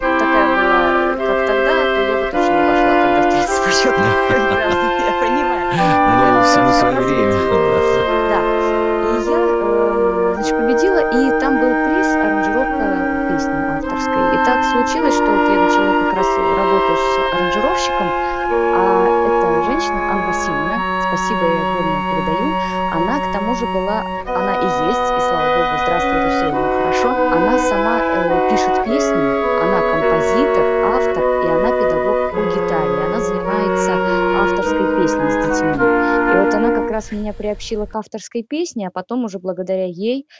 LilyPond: <<
  \new Staff \with { instrumentName = "flute" } { \time 4/4 \tempo 4 = 52 c''8 d''8 e''4 f''4 g''4 | a''4 g''8 f''8 dis''2 | d''4 g''2. | a''4 ais''2 gis''4~ |
gis''2 ais''2~ | ais''4 fis''2. | gis''8 fis''8 e''2 dis''4 | cis''2 b'4 ais'4 | }
  \new Staff \with { instrumentName = "oboe" } { \time 4/4 g'4 c''4 b'4 c''4~ | c''4 d''4 c''2 | ais'1 | c''4 ais'4 c''2 |
cis''1~ | cis''4 dis''2 b'4~ | b'4 cis''2 b'4~ | b'4 ais'4. gis'16 fis'16 f'4 | }
  \new Staff \with { instrumentName = "clarinet" } { \time 4/4 e'8 f'8 g'4 f'4 g'4 | f'4 d'4 g'4 f'4~ | f'4 dis'2.~ | dis'4 f'4 g'4 f'4~ |
f'2 fis'2~ | fis'2 b'4 fis'8 dis'8 | e'8 fis'8 gis'4 fis'2 | gis'4 fis'8 f'8 dis'4 d'4 | }
  \new Staff \with { instrumentName = "bassoon" } { \time 4/4 c'2 d'4 e'4 | f'4 b4 c'8 ais8 a4 | ais4 dis4 dis'4 cis'4 | c'4 d'4 e'4 f'4 |
ais4 gis4 fis2~ | fis4 b4. cis'8 dis'8 b8 | e'8 dis'8 cis'8 b8 ais4 b4 | f4 fis4 gis4 ais4 | }
>>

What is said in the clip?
такая была, э, как тогда, то я бы точно не вошла тогда в 30 почетных граждан, я понимаю. Ну, э, всему свое время, да. Да. И я, эм, значит, победила, и там был приз аранжировка песни авторской. И так случилось, что вот я начала как раз работу с аранжировщиком, а эта женщина, Анна Васильевна, спасибо ей огромное передаю, она к тому же была она и есть, и слава богу, здравствует, и все у нее хорошо. Она сама э, пишет песни, она композитор, автор, и она педагог по гитаре. Она занимается авторской песней с детьми. И вот она как раз меня приобщила к авторской песне, а потом уже благодаря ей